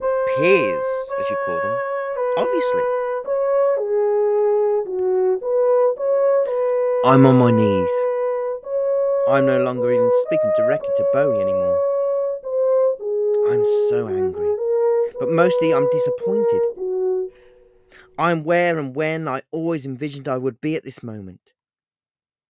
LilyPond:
\new Staff \with { instrumentName = "horn" } { \time 4/4 \tempo 4 = 111 c''2 cis''2 | b'2 cis''4 gis'4~ | gis'4 fis'4 b'4 cis''4 | b'1 |
cis''2 b'4 dis''4 | cis''2. c''4 | gis'2 fis'8 gis'8 ais'4 | b'2 ais'4 fis'4 | }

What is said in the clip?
peers, as you call them. Obviously. I'm on my knees. I'm no longer even speaking directly to Bowie anymore. I'm so angry. But mostly I'm disappointed. I'm where and when I always envisioned I would be at this moment.